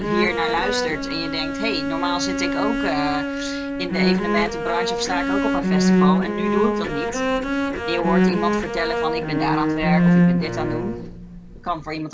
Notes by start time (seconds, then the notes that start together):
0.00 G#3
0.28 A#3
0.59 B3
0.92 C#4
3.90 F#3
4.18 G#3
4.46 A#3
5.08 C#4
5.62 F#3
6.25 G#3
6.87 A#3
7.13 C4
7.43 C#4
7.76 A#3
8.03 F#3
8.33 G#3
8.63 A#3
9.22 D#3
9.82 F3
10.40 A#2